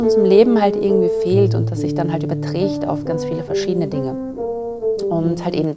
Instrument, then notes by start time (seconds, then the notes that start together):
tuba
0.01 A3
0.43 G#3
0.88 A3
1.30 A2
1.74 D3
2.60 D4
3.05 B3
3.47 G3
3.91 C4
4.37 A#3
4.80 A3
4.97 G3
5.22 F3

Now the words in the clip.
uns im Leben halt irgendwie fehlt und das sich dann halt überträgt auf ganz viele verschiedene Dinge. Und halt eben